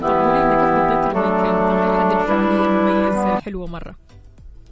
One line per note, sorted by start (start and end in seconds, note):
0.00 1.12 E3
0.00 1.12 B3
0.00 1.14 E4
0.00 1.14 G4
1.12 2.26 F#3
1.12 2.25 A3
1.12 3.40 D4
1.12 2.26 A4
2.26 3.40 G3
2.26 3.12 E4
2.26 3.39 B4
3.12 3.40 B3